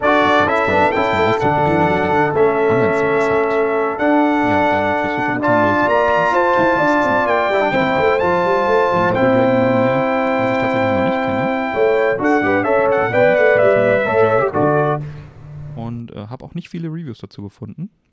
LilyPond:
<<
  \new Staff \with { instrumentName = "trumpet" } { \time 4/4 \tempo 4 = 128 d''4 e''4 g''4 fis''4~ | fis''4 e''2.~ | e''8 fis''2. a''8~ | a''8 ais''4 a''2 g''8~ |
g''4. a''2 g''8~ | g''1~ | g''2 fis''4 e''8 fis''8 | g''8 fis''8 e''2 d''4 | }
  \new Staff \with { instrumentName = "horn" } { \time 4/4 a'1~ | a'1~ | a'2.~ a'8 d''8~ | d''4. c''4 d''4.~ |
d''8 c''2.~ c''8~ | c''1~ | c''4 cis''4 a'8 b'8 cis''4 | d''2 cis''4 a'4 | }
  \new Staff \with { instrumentName = "trombone" } { \time 4/4 fis'4 e'8 d'8 e'4 d'4~ | d'4 cis'2.~ | cis'8 d'2. f'8~ | f'1 |
e'16 d'16 e'4 f'2 e'8~ | e'1~ | e'2 fis'8 g'8 a'4 | b'2 a'8. g'16 fis'4 | }
  \new Staff \with { instrumentName = "tuba" } { \time 4/4 d'4 cis'8 b8 cis'8 a8 d8 e8 | fis8 d8 a2.~ | a8 d'2.~ d'8~ | d'8 ais4 f'8 e'8 d'8 c'8 ais8 |
g8 c'8 a8 f8 g8 a8 f8 c'8~ | c'1~ | c'4 a4 d'4 cis'4 | b8 a8 g4 a4 d4 | }
>>